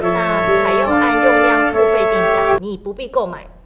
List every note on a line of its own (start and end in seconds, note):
0.00 0.43 F3
0.00 2.14 A4
0.00 0.85 C#5
0.00 0.86 E5
0.46 0.86 G3
0.85 1.72 D4
0.85 1.71 D5
0.85 1.73 F5
1.72 2.58 A3
1.72 2.58 C#5
1.72 2.58 E5
2.15 2.57 G4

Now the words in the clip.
那采用按用量付费定价，你不必购买，